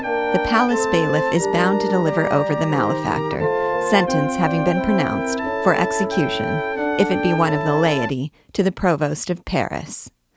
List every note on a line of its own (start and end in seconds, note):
0.00 0.68 A#3
0.00 0.69 D4
0.00 0.67 A#4
0.00 0.69 G5
0.68 1.35 A3
0.68 1.38 C4
0.68 1.36 C5
0.68 1.35 A5
1.35 2.70 G3
1.35 2.06 D4
1.35 2.03 A#4
1.35 3.37 A#5
2.03 3.41 G4
2.03 2.69 D5
2.69 3.37 D#3
2.69 3.03 C5
3.06 3.37 A#4
3.37 3.72 A3
3.37 4.76 F4
3.37 4.38 C5
3.37 4.06 A5
3.72 4.05 A#3
4.07 5.42 C4
4.07 5.38 G5
4.41 4.74 D5
4.74 6.76 E4
4.74 5.08 C5
5.10 5.42 A#4
5.38 6.77 C#4
5.38 8.10 A4
5.38 6.05 A5
6.10 6.77 G5
6.76 7.41 D4
6.76 7.44 D4
6.76 7.09 F#5
7.09 7.43 G5
7.41 8.10 C#4
7.41 8.08 E4
7.41 8.10 A5